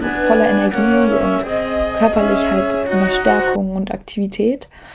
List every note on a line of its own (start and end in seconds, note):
0.00 0.70 B3
0.00 0.71 D4
0.00 0.72 B4
0.00 0.70 G#5
0.70 1.42 A#3
0.70 1.42 C#4
0.70 1.43 C#5
0.70 1.06 F#5
1.09 1.44 E5
1.42 2.13 C4
1.42 2.85 G#4
1.42 2.49 D#5
1.42 2.14 D#5
2.14 2.86 C#4
2.14 2.86 E5
2.49 3.21 C#5
2.86 3.56 D#4
2.86 3.56 F#4
2.86 3.56 F#5
3.25 3.56 C5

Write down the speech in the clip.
voller Energie und körperlich halt eine Stärkung und Aktivität.